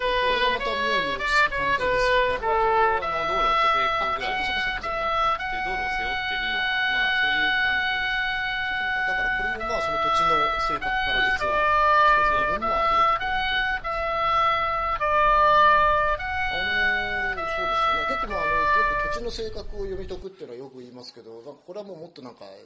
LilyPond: \new Staff \with { instrumentName = "oboe" } { \time 4/4 \tempo 4 = 100 b'4 cis''4 d''8 cis''8 b'4 | a'4 e''2 fis''4 | e''4 fis''2.~ | fis''1 |
e''2 fis''4 d''4~ | d''4 e''4 fis''4 e''4~ | e''4 d''2 fis''4~ | fis''4 e''4. d''4. | }